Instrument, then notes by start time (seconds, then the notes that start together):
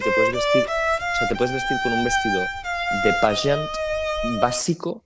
violin
0.00 C5
0.33 D5
0.67 E5
0.99 F5
1.34 G5
2.63 F5
3.28 D#5